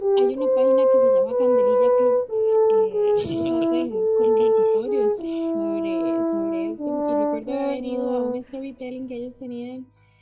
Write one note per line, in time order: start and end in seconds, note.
0.00 0.32 G4
0.36 1.28 C5
1.28 2.25 B4
2.28 2.91 A4
2.91 3.23 G#4
3.24 3.89 E4
3.90 4.84 A4
4.84 5.17 G#4
5.18 6.77 E4
6.77 7.42 D4
7.45 7.77 C#4
7.77 8.42 B3